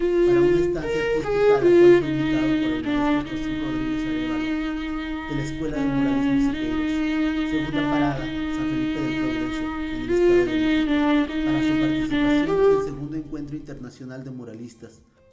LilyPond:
\new Staff \with { instrumentName = "viola" } { \time 4/4 \tempo 4 = 149 f'2 ais'4 gis'4 | f'4 dis'2 d'4 | dis'1~ | dis'2~ dis'16 cis'4.~ cis'16~ |
cis'16 dis'2. d'8.~ | d'16 dis'2.~ dis'8.~ | dis'4 f'4 dis'4 d'4 | dis'2 d'4 g'4 | }